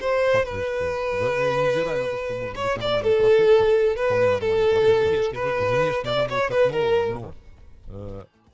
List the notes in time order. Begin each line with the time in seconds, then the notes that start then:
0.00 C5
0.45 B4
2.55 C#5
2.81 D5
3.03 A4
3.96 B4
4.40 A4
5.34 B4
6.04 D5
6.29 C#5
6.50 B4
6.72 A#4